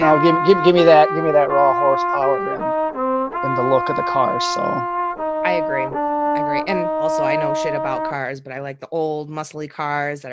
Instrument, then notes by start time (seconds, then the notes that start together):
trombone
0.00 F4
0.76 G4
1.49 F4
2.21 G4
2.59 D#4
2.93 C4
3.32 F4
5.17 D#4
5.93 D4
6.66 D#4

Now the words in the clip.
no, give me give give me that, give me that raw horsepower and in the look of the car. So, I agree. I agree. And also, I know shit about cars, but I like the old muscly cars that